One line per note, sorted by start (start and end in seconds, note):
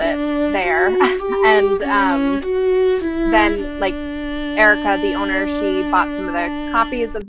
0.02 0.61 D4
0.61 1.18 F#4
1.18 1.78 G4
1.81 2.41 C#4
2.41 3.01 F#4
3.01 3.57 E4
3.57 7.17 D4